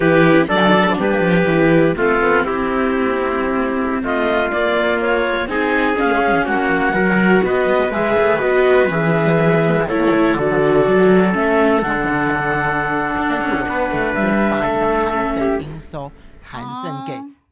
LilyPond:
<<
  \new Staff \with { instrumentName = "clarinet" } { \time 4/4 \tempo 4 = 123 b'4 d''4 b'2 | a'4 g'2.~ | g'16 dis''4 d''4 cis''4 gis''8.~ | gis''16 f''4 fis''2 dis''8.~ |
dis''16 e''4 dis''4 e''4.~ e''16~ | e''16 cis''4 d''2 e''8.~ | e''16 fis''2.~ fis''8.~ | fis''4 e''2. | }
  \new Staff \with { instrumentName = "trumpet" } { \time 4/4 g'4 a'4 g'2 | f'4 e'2.~ | e'16 f'2. gis'8.~ | gis'4~ gis'16 fis'4 ais'4 b'8.~ |
b'1~ | b'16 a'2.~ a'8.~ | a'1 | b'2 a'4. g'8 | }
  \new Staff \with { instrumentName = "viola" } { \time 4/4 e'4 d'2 e'4 | c'1~ | c'4~ c'16 ais2 dis'8.~ | dis'16 cis'2 fis'4.~ fis'16~ |
fis'16 gis'4 fis'4 gis'4.~ gis'16~ | gis'16 e'4 fis'2 cis'8.~ | cis'16 d'2.~ d'8.~ | d'2. cis'4 | }
  \new Staff \with { instrumentName = "cello" } { \time 4/4 e4 fis4 g8 f8 e4 | a8 b8 c'2.~ | c'16 a4 ais2 c'8.~ | c'16 cis'4 ais4 fis4 b8.~ |
b16 gis8 a8 b4 e4.~ e16~ | e16 a4 d4 fis4 a8.~ | a16 d2~ d8. d'8 cis'8 | b8 a8 g4 a2 | }
>>